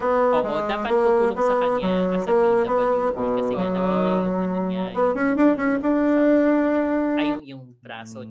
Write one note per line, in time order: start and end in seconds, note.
0.00 0.43 B3
0.43 0.87 G#3
0.87 1.32 A#3
1.35 1.80 B3
1.81 2.26 F#3
2.26 2.66 A#3
2.66 3.11 B3
3.15 3.56 B2
3.56 4.90 F#3
4.94 5.14 B3
5.14 5.36 C#4
5.36 5.56 D4
5.56 5.79 C#4
5.82 7.38 D4